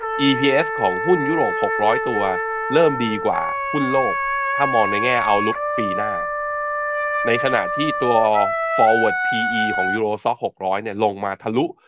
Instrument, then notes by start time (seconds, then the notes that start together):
trumpet
0.00 A4
3.31 C#5
5.54 D5
8.33 E5
8.86 F#5